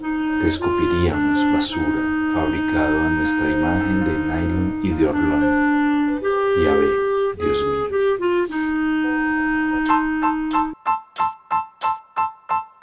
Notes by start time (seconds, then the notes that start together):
0.00 D#4
0.59 F4
1.09 D4
1.69 D#4
5.10 D4
6.21 G4
7.37 G#4
7.90 G4
8.19 F4
8.48 D#4